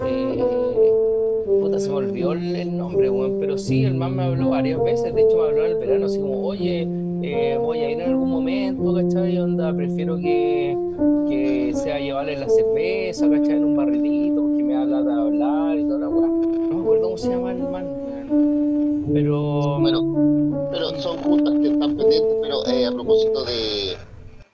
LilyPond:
\new Staff \with { instrumentName = "tuba" } { \time 4/4 \tempo 4 = 82 c'8 b8 a4 g4 f4 | g4 c4 c'8 ais8 a4 | g4 f4 ais4 c'4 | f2 f'4 d'4 |
cis'4 a4 d'2~ | d'2 e'4 a8 b8 | cis'4 d'4 d4 e'8 d'8 | cis'4 d'4 a4 b8 a8 | }